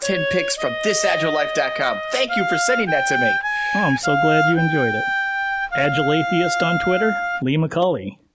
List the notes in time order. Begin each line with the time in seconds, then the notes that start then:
0.02 C#5
0.57 D#5
2.28 F5
2.86 G5
3.42 G#5
4.02 F5
4.55 G5
5.70 F5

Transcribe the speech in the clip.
10 picks from thisagilelife.com. Thank you for sending that to me. Oh, I'm so glad you enjoyed it. Agile Atheist on Twitter, Lee McCauley.